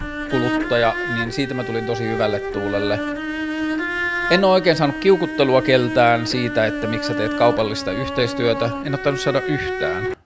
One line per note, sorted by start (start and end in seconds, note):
0.00 0.30 D4
0.30 0.61 D#4
0.63 1.26 F4
1.27 2.53 G4
2.53 3.16 D4
3.16 3.78 D#4
3.78 4.41 F4
4.41 6.31 D#4
6.33 7.59 D4
7.60 8.85 C#4
8.85 10.12 F#4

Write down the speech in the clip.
kuluttaja, niin siitä mä tulin tosi hyvälle tuulelle. En ole oikein saanut kiukuttelua keltään siitä, että miksi sä teet kaupallista yhteistyötä, en ottanut saada yhtään–